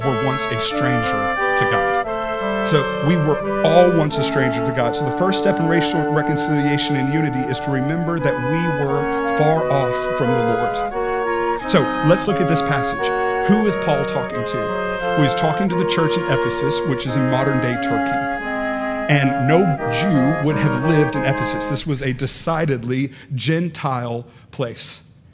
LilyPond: <<
  \new Staff \with { instrumentName = "flute" } { \time 4/4 \tempo 4 = 88 e''4 f''4 g''8 f''8 e''4 | d''2 e''4 fis''4~ | fis''1 | gis''4 fis''8 f''8 dis''4 f''4 |
fis''8 ais''8 gis''4 f''4 fis''4 | dis''2 f''4 cis''4~ | cis''4 dis''4 f''4 dis''4 | f''4 dis''4 cis''4 c''4 | }
  \new Staff \with { instrumentName = "oboe" } { \time 4/4 cis''4 d''2 c''4~ | c''4 b'4 a'2~ | a'1 | b'4 cis''4 b'2 |
cis''4 dis''4 cis''2~ | cis''4 c''2 ais'4~ | ais'4 gis'2.~ | gis'4 g'8 gis'8 ais'8 g'8 gis'4 | }
  \new Staff \with { instrumentName = "clarinet" } { \time 4/4 a'2 g'4 a'4~ | a'4 g'4 cis'4 d'4~ | d'1~ | d'4 cis'4 fis'4 gis'4 |
fis'8 f'8 dis'4 gis'4 fis'4 | ais'4 gis'4 a'4 f'4~ | f'4 dis'4 cis'4 c'4 | cis'8 c'8 ais4 dis'2 | }
  \new Staff \with { instrumentName = "bassoon" } { \time 4/4 a4 d'8 c'8 b4 a8 g8 | fis4 g4 a4 d4~ | d2. d'4 | b4 ais4 b4 ais8 gis8 |
ais4 c'4 cis'4 ais4 | fis4 gis8 fis8 f4 ais4~ | ais4 c'4 cis'4 gis4 | cis4 dis8 f8 g8 dis8 gis4 | }
>>